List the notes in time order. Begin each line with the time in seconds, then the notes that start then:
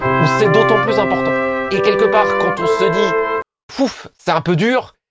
0.00 C3 E4 G4 C5
0.44 F4 D5
0.84 C4 G4 C5 E5
1.70 G3 B4 D5
2.14 F4
2.57 A3 E4 A4 C5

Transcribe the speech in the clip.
où c'est d'autant plus important. Et quelque part, quand on se dit, pouf, c'est un peu dur,